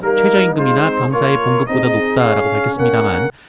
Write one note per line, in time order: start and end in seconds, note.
0.00 0.56 G3
0.00 0.57 A#3
0.00 1.10 D#4
0.00 0.57 A#4
0.56 1.11 G#3
0.56 0.81 F4
0.56 1.10 C5
0.81 1.09 C4
1.10 1.66 A#3
1.10 1.67 F4
1.10 1.68 A#4
1.10 1.65 C#5
1.66 2.21 C4
1.66 2.21 D#4
1.66 2.78 G#4
1.66 2.19 D#5
2.19 3.30 C#4
2.19 2.76 C#4
2.19 2.74 F5
2.76 3.30 A#3
2.76 3.30 A#4
2.76 3.30 F#5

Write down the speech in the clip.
최저임금이나 병사의 봉급보다 높다라고 밝혔습니다만